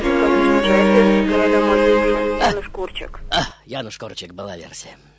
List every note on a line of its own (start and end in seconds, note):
0.00 0.31 A#3
0.00 0.62 C#4
0.00 0.62 F4
0.00 1.25 C#5
0.34 0.63 G#3
0.62 1.24 G3
0.62 2.46 D#4
0.62 1.23 A#4
1.25 2.48 G#3
1.25 2.49 G#4
1.25 2.51 C5